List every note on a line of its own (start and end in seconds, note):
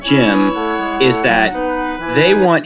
0.00 0.29 C#4
0.00 1.49 E4
0.00 1.46 C#5
0.00 0.51 G#5
0.30 0.54 B3
0.53 0.78 A3
0.53 1.99 F#5
0.78 1.01 G#3
1.01 1.25 A3
1.28 1.52 F#3
1.49 1.98 B3
1.49 1.98 D#4
1.49 2.46 B4
1.98 2.46 E3
1.98 2.24 E4
1.98 2.46 G#5
2.24 2.46 D#4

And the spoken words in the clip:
Jim is that they want